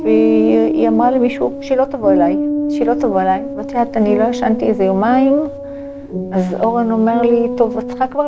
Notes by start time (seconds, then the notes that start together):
0.00 D#4
1.00 C#4
2.03 D4
3.04 C#4
4.05 B3
5.07 C#4
6.12 F#3
7.11 B3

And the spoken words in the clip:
והיא אמרה למישהו שהיא לא תבוא אליי, שהיא לא תבוא אליי. ואת יודעת, אני לא ישנתי איזה יומיים, אז אורן אומר לי, טוב, את צריכה כבר